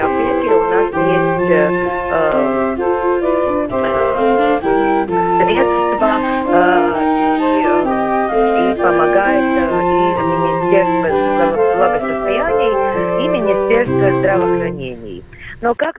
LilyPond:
<<
  \new Staff \with { instrumentName = "flute" } { \time 4/4 \tempo 4 = 130 c''2 g''4 a''4~ | a''4 e''4 c''4 d''4 | e''4 f''4 g''4 a''4 | ais''4 a''8 g''8 f''4 g''4 |
a''4 g''4 f''4 g''4~ | g''4 a''4 ais''4 a''4 | g''4 f''4 e''4 f''8 g''8 | d''2 c''2 | }
  \new Staff \with { instrumentName = "saxophone" } { \time 4/4 g'4 a'4 c''2~ | c''2 a'4 b'4 | c''2 ais'4 a'4 | d''4 c''4. ais'4. |
c''8 d''8 dis''2 d''4 | c''1 | b'4 c''8 d''8 e''8 d''8 c''4~ | c''4 b'4 g'4 a'4 | }
  \new Staff \with { instrumentName = "viola" } { \time 4/4 e'4. f'8 g'4 f'4~ | f'4 g'4 f'2 | g'4 c'8 d'8 e'4 f'4~ | f'4 dis'4 f'4 dis'4~ |
dis'8 f'8 g'4 c'4 f'4 | e'4 f'4 g'4 f'8 e'8 | d'4 a'4 g'4 a'4~ | a'4 g'4 e'4 f'4 | }
  \new Staff \with { instrumentName = "tuba" } { \time 4/4 c'8 b8 a4 e4 f4 | f'4 c'4 f'4 e'8 d'8 | c'8 ais8 a4 g4 f4 | ais4 c'4 d'4 dis'4~ |
dis'4 c'4 a4 ais4 | c'4 f4 e4 f4 | g4 a8 b8 c'8 b8 a8 g8 | f4 g4 c4 f4 | }
>>